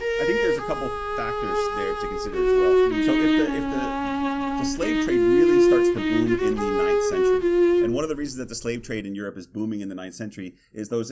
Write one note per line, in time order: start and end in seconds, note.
0.00 0.58 A#4
0.58 2.33 G#4
2.33 2.90 F#4
2.90 3.45 D#4
3.45 4.76 C#4
4.81 5.07 D#4
5.07 5.95 F4
5.97 6.26 D#4
6.27 6.38 F4
6.38 6.53 F#4
6.57 7.12 G#4
7.12 7.40 F#4
7.40 7.99 F4